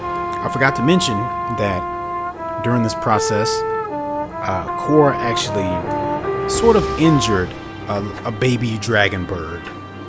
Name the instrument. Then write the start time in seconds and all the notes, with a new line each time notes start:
trombone
0.00 F4
2.34 E4
3.11 A4
3.89 D4
4.29 E4
4.66 F4
5.45 D#4
5.85 D4
6.22 G4
7.02 F4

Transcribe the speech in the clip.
I forgot to mention that during this process, uh, Korra actually sort of injured a, a baby dragon bird.